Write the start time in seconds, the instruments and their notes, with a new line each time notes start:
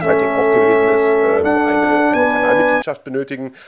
0.00 tuba A3, trombone C#4, horn A4, trumpet E5
1.41 trombone D4, tuba D4, trumpet F#5
2.13 tuba B3, horn B4, trumpet G#5